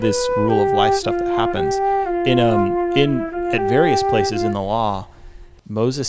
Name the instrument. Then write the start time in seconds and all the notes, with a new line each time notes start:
flute
0.00 B4
0.49 G4
1.02 F4
1.54 G4
2.05 F4
3.05 E4
3.31 F4
3.57 G4
4.31 F4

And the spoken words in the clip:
this rule of life stuff that happens in um in at various places in the law, Moses